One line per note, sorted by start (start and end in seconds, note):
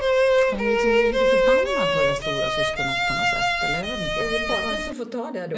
0.00 0.55 C5
0.58 1.12 A#4
1.12 1.65 C5
1.65 2.19 C#5
2.21 2.75 D#5
2.75 3.82 F5
3.82 4.91 D#5